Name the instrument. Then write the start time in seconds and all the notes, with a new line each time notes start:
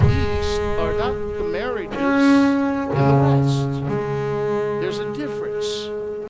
double bass
0.00 G#3
1.94 C#4
2.93 C#3
3.88 G#3